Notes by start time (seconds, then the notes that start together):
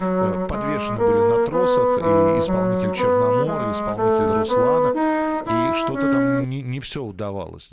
0.00 F#3
0.52 G#3
0.98 A#3
1.51 B3
1.99 E3
2.47 F#3
2.96 B3
3.46 G#3
3.96 A3
4.47 B3
4.93 D#4
5.45 E4
5.93 C#4